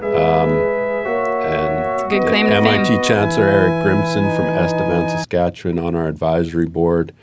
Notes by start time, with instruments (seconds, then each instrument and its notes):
0.00 tuba G#3, trombone G#4, horn B4, trumpet E5
1.04 tuba A#3, trombone F#4, horn C#5
2.10 tuba B3, horn B4, trumpet D#5
3.15 tuba E3, trombone E4, trumpet G#5
4.22 trombone D#4